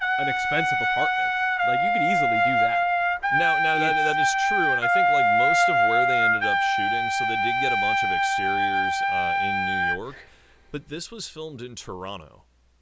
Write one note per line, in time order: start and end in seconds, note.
0.00 1.58 F#5
1.58 3.18 F5
3.22 4.81 G5
4.81 6.40 F5
6.40 10.00 G5